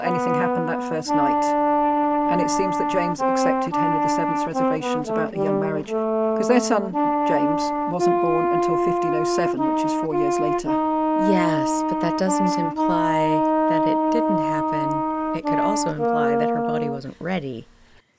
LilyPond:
\new Staff \with { instrumentName = "saxophone" } { \time 4/4 \tempo 4 = 113 b2 d'2~ | d'2 c'4 d'4~ | d'8 c'8 b8 a8 g4 a4~ | a4 d'2 f'4~ |
f'2 dis'4 f'4 | dis'2. d'4 | dis'1~ | dis'4 d'4 ais2 | }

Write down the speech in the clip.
anything happened that first night. And it seems that James accepted Henry VII's reservations about a young marriage because their son, James, wasn't born until 1507, which is four years later. Yes, but that doesn't imply that it didn't happen. It could also imply that her body wasn't ready.